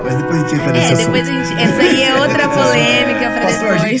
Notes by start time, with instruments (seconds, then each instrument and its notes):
0.00 double bass B2, clarinet D#4, trumpet F#4, flute B4
0.55 double bass E3, clarinet E4, trumpet B4, flute E5
1.11 flute G#5
1.69 double bass E4
2.22 double bass C#4, trumpet C#5, flute A5
2.77 double bass C4, clarinet D#4, trumpet D#5, flute G#5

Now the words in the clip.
Mas depois a gente entra nesse É, assunto. depois a gente. Essa aí é outra polêmica pra Pastor, a gente depois.